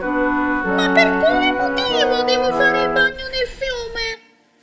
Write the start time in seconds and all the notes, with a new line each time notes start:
0.00 B3 D4 F#4 B4
0.63 F#3 C#4 A4
1.25 B2 D4 B4
1.56 C#3 C#4
1.87 D#3 B3
2.47 E3 E4 G#4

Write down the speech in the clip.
Ma per quale motivo devo fare il bagno nel fiume?